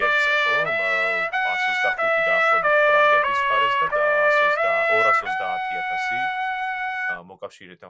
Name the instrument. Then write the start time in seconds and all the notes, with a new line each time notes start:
trumpet
0.00 D5
0.65 E5
1.32 F#5
1.97 E5
2.62 D5
3.23 C#5
3.91 D5
4.56 E5
5.25 F#5